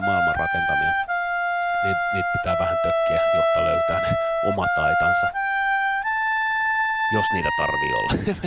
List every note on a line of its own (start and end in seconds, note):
0.00 0.34 F5
0.34 1.05 G5
1.07 2.44 F5
2.44 4.56 E5
4.61 5.31 F5
5.33 6.03 G5
6.03 7.40 A5
7.40 8.11 A#5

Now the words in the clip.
maailman rakentamia. Niit, niitä pitää vähän tökkiä, jotta löytää ne omat aitansa, jos niitä tarvii olla.